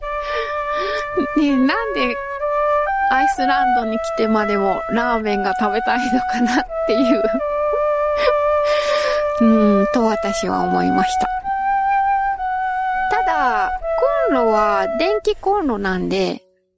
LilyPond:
\new Staff \with { instrumentName = "flute" } { \time 4/4 \tempo 4 = 126 d''2. cis''4~ | cis''4 d''4 g''4 fis''4 | e''2. fis''4~ | fis''2 e''4. d''8~ |
d''1~ | d''4 e''4 fis''2 | g''2 fis''2~ | fis''4 e''2. | }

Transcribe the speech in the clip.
ねえ、なんでアイスランドに来てまでもラーメンが食べたいのかなっていううーん、と私は思いました。ただ、コンロは電気コンロなんで、